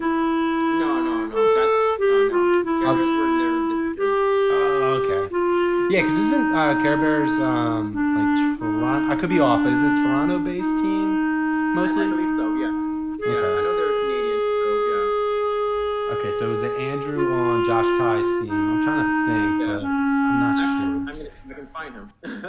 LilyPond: \new Staff \with { instrumentName = "clarinet" } { \time 4/4 \tempo 4 = 91 e'2 a'4 g'8 f'8 | e'2 g'2 | f'4 dis'2. | d'4 dis'4 d'2 |
dis'1 | gis'1~ | gis'2 f'2 | dis'2 cis'2 | }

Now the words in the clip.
No, no, no. That's, uh, no. Oh. Checkers were there this year. Oh, okay. Yeah, because isn't uh, Care Bears um, like Toronto? I could be off, but is it Toronto based team mostly? I believe so, yeah. Yeah, Okay. I know they're Canadian, so yeah. Okay, so was it Andrew on Josh Ty's team? I'm trying to think, Yeah. but I'm not Actually, sure. I'm gonna see if I can find him.